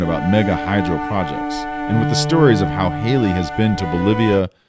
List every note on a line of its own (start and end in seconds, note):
0.00 1.89 D4
0.00 4.39 D4
0.00 3.77 A4
0.00 4.39 F#5
1.91 3.14 D3
3.14 3.77 D4
3.77 4.39 B3
3.77 4.39 B4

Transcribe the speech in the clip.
about mega hydro projects, and with the stories of how Hayley has been to Bolivia,